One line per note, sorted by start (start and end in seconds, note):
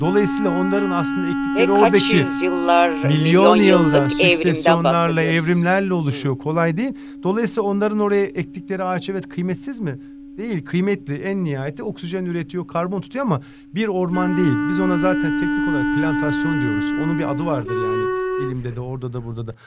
0.00 3.53 C#4
3.54 4.40 D4
4.40 14.10 C#4
14.10 17.63 D4
17.65 18.53 F#4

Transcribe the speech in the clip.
Dolayısıyla onların aslında Ve ektikleri kaç oradaki yüzyıllar, milyon, milyon yılda süksesyonlarla, evrimlerle oluşuyor. Kolay değil. Dolayısıyla onların oraya ektikleri ağaç evet kıymetsiz mi? Değil. Kıymetli. En nihayeti oksijen üretiyor, karbon tutuyor ama bir orman değil. Biz ona zaten teknik olarak plantasyon diyoruz. Onun bir adı vardır yani. Bilimde de orada da burada da.